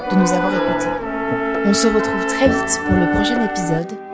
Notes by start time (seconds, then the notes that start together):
0.00 B3 D4 B4 F#5
0.51 E3 G#5
0.99 A3 C#4 A4 E5
2.80 D4 F#5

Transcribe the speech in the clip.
de nous avoir écoutés. On se retrouve très vite pour le prochain épisode